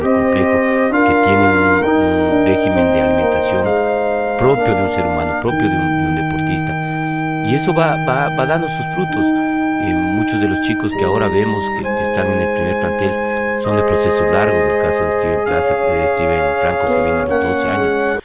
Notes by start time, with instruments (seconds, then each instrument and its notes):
0.00 tuba C4, trombone G4, horn C5, trumpet D#5
0.89 tuba D4, trombone F4, horn A#4, trumpet F5
1.82 tuba D#4, trombone D#4, trumpet G5
2.29 tuba D4
2.73 tuba C4, horn C5
3.20 tuba A#3
3.64 tuba G#3, trumpet F5
4.54 tuba A#3, trombone D4, horn A#4
5.46 tuba D#3, trombone D#4, trumpet G5
9.09 tuba D#4
10.90 tuba G3, trumpet A#5
11.82 tuba G#3, horn C5, trumpet G#5
13.64 trombone G#4, trumpet D#5
15.45 tuba C#4, horn C#5, trumpet F5
16.86 tuba B3
17.27 tuba A#3, trombone C#4, trumpet F#5
17.73 tuba G#3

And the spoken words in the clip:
el complejo que tienen un, un régimen de alimentación propio de un ser humano, propio de un, de un deportista. Y eso va, va, va dando sus frutos. Eh, muchos de los chicos que ahora vemos que, que, están en el primer plantel son de procesos largos, el caso de Steven Plaza, de Steven Franco que vino a los 12 años.